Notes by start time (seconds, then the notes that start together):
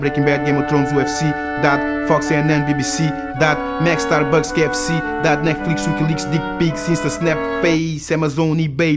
0.00 D3 D4 A4 F#5
1.11 D4
1.65 E5
2.22 F#5
2.79 C#4
3.33 B3 C#4 C#5
3.92 A#3
4.45 B3 D4 F#4
5.01 A3
5.57 G3 B4
6.09 F#3 A#4
6.65 G#3 B4 E5
7.19 A#3 C#4 C#5